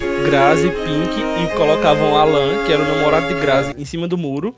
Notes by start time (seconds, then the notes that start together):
0.00 C#4 F4 G#4 C#5
0.73 C4 D#4 D#5
1.15 A#4
1.48 G#3 G#4 C5
2.23 C#4 C#5 F5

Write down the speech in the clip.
Grazi, Pink e colocavam Alan, que era o namorado de Grazi, em cima do muro.